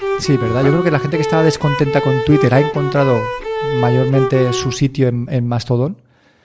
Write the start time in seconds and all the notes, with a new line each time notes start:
0.00 G4
0.23 F#4
1.12 A4
1.60 B4
1.83 A4
2.29 G4
2.52 A4
2.75 F#4
2.96 B4
3.43 A4
4.12 G4
4.33 F#4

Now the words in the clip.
Sí, ¿verdad? Yo creo que la gente que estaba descontenta con Twitter ha encontrado mayormente su sitio en, en Mastodon.